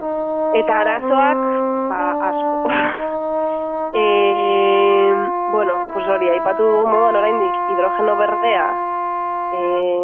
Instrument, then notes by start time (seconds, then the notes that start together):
trombone
0.00 D#4
0.97 C4
1.95 D4
2.94 D#4
3.92 F4
5.88 E4
6.89 F4